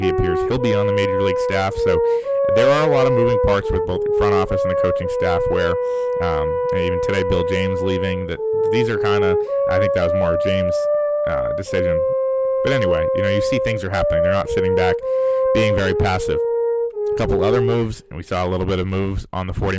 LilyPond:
\new Staff \with { instrumentName = "horn" } { \time 4/4 \tempo 4 = 108 fis'4 b'2 ais'4 | cis''4 b'4. a'8 gis'4 | cis''4 b'2.~ | b'2. a'4 |
gis'4 cis''4 d''2~ | d''4 c''2.~ | c''4 d''4 ais'4 c''4~ | c''8 gis'8 ais'4. gis'8 g'4 | }